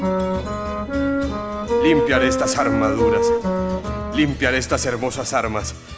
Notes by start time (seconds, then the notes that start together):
0.00 F#3
0.44 G#3
0.86 C#4
1.28 G#3
1.67 A#3
2.12 C4
2.58 C#4
2.97 A#3
3.43 F#3
3.81 G#3